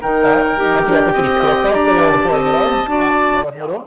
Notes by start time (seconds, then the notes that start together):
0.00 D#3 D#4 A#4 G5
0.56 D#4 G4
0.86 D4
1.12 C4 D#5
1.72 D4 D5 A#5
2.03 A5
2.30 C4 D#5
2.86 D4 F#4 D5